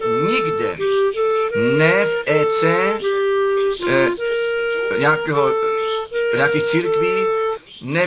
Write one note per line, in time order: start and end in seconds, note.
0.00 0.76 A4
0.78 1.13 G4
1.13 1.50 A4
1.50 2.26 A#4
2.26 3.00 A4
3.00 3.76 G4
3.78 4.16 F4
4.17 5.31 A#4
5.31 6.07 A4
6.10 6.82 A#4
6.82 7.57 A4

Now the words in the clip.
nikde, ne v EC, Christentums, nějakého, nějakých církví, ne